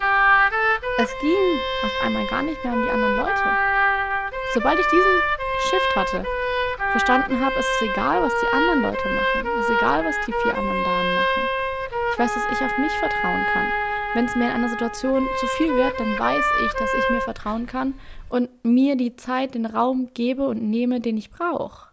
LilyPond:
\new Staff \with { instrumentName = "oboe" } { \time 4/4 \tempo 4 = 111 g'4 a'8 b'8 c''2~ | c''4 b'4 g'2 | c''8 d''4. c''4. b'8~ | b'8 g'4 c''4. ais'4~ |
ais'8 c''4 ais'4 gis'8 ais'8 c''8~ | c''2 ais'8 gis'4.~ | gis'1 | c''4 b'8 c''8 d''4 c''4 | }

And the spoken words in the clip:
Es ging auf einmal gar nicht mehr um die anderen Leute. Sobald ich diesen Shift hatte, verstanden habe, es ist egal, was die anderen Leute machen. Es ist egal, was die vier anderen Damen machen. Ich weiß, dass ich auf mich vertrauen kann. Wenn es mir in einer Situation zu viel wird, dann weiß ich, dass ich mir vertrauen kann und mir die Zeit, den Raum gebe und nehme, den ich brauche.